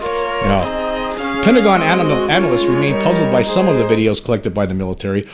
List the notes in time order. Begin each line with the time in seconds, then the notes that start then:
0.00 A#3 F4 A#4 C#5
0.57 C4 D#4 G#4 D#5
1.17 C#4 F5
1.73 G#3 C4 D#5
2.02 F#4
2.29 A#3 C#4 F4 C#5
2.59 G#3
2.86 G3 D#4 A#4
3.45 G#3 G#4 C5